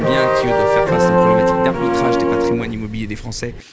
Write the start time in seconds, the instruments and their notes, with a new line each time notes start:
0.00 double bass D#3, cello G4, saxophone C5, flute D#5
0.44 saxophone A#4, flute D5
0.86 double bass F3, cello C4, saxophone A4, flute C5
1.72 double bass A#3, cello C#4, saxophone F4, flute A#4